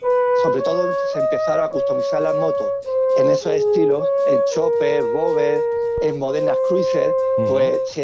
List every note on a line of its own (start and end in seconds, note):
0.02 0.57 B4
0.57 1.13 C#5
1.13 1.70 D#5
1.70 2.84 C#5
2.85 3.41 C5
3.42 3.96 G#4
3.96 4.51 C#5
4.51 6.21 A#4
6.24 7.93 C5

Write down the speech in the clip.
sobre todo se empezaron a customizar las motos en esos estilos, en chopper, bober, en modernas cruiser, pues